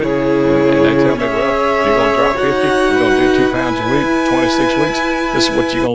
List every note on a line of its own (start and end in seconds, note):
0.00 1.15 C#3
0.00 1.18 E4
0.00 1.17 G#4
0.00 1.19 C#5
1.15 2.33 C#4
1.15 2.34 G#4
1.15 2.93 C#5
1.15 2.37 E5
2.34 3.50 D#4
2.34 3.52 F#4
2.34 3.54 F#5
2.93 5.87 B4
3.50 5.86 E4
3.50 5.87 E4
3.50 5.87 G#5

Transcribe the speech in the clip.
it, and, and they tell me, well, if you're going to drop 50, we're going to do two pounds a week, 26 weeks, this is what you're going